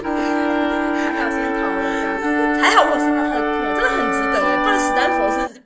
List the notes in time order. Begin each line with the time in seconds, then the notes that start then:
0.00 D4 E4 A#4 G5
1.12 C#4 A4
2.20 D4 F#5
3.30 A4 D5
3.84 C#4
4.38 B3 D4 G5
4.93 E4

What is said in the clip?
还好先逃了，这样还好我有上到他的课，真的很值得哎！不然史丹佛是